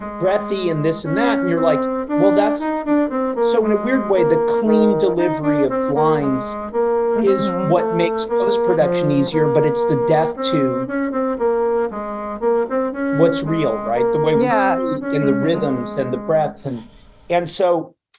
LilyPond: \new Staff \with { instrumentName = "bassoon" } { \time 4/4 \tempo 4 = 116 gis2 cis'4 c'4 | d'4 dis'8 d'8 c'8 ais8 gis4 | ais4 dis4 dis'8 d'8 c'8 ais8 | gis4 ais4 c'4 a4 |
ais4 f4 ais2 | c'4 cis'8 c'8 ais4 gis4 | ais8 c'8 cis'4 gis4 ais4 | c'4 cis'4 gis2 | }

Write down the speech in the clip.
breathy and this and that and you're like well that's so in a weird way the clean delivery of lines is Mhm. what makes post production easier, but it's the death to what's real, right? The way Yeah. we speak and the Mhm. rhythms and the breaths and and so